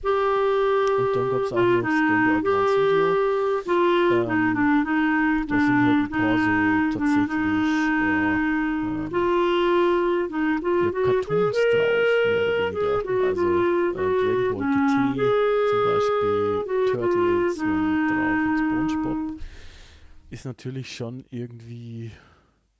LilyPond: \new Staff \with { instrumentName = "clarinet" } { \time 4/4 \tempo 4 = 99 g'2~ g'8 f'8 dis'4 | g'2 f'4 dis'8 d'8 | dis'4 d'4 dis'4. d'8 | dis'2. f'4~ |
f'4 dis'8 f'8 fis'8 gis'8 ais'4~ | ais'4 gis'8 fis'8 f'4 fis'4 | cis'4 gis'2~ gis'8 fis'8 | f'4 dis'2. | }